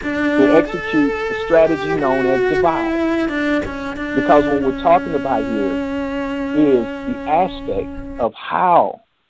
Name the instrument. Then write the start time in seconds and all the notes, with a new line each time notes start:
cello
0.03 D4
0.64 A4
1.65 G4
1.98 F#4
2.64 E4
3.28 D4
3.65 C#4
3.96 D4
4.61 C#4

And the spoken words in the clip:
to execute a strategy known as divide. Because what we're talking about here is the aspect of how